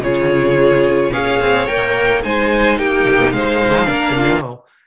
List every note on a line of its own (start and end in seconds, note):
0.00 1.10 C#3
0.00 1.12 F4
0.00 1.12 G#4
0.00 1.12 C#5
1.12 1.40 C#4
1.12 1.66 G#4
1.12 2.22 C#5
1.12 1.67 F5
1.40 1.68 C4
1.66 2.24 A#3
1.66 2.21 A#4
1.66 2.22 G5
2.22 2.78 G#3
2.22 3.85 D#4
2.22 2.78 C5
2.22 2.78 G#5
2.78 3.32 A#3
2.78 3.33 G4
2.78 3.31 G5
3.31 3.87 G#3
3.31 3.86 C5
3.31 4.41 F5
3.85 4.41 A#3
3.85 4.40 D4
3.85 4.14 A#4
4.16 4.41 F4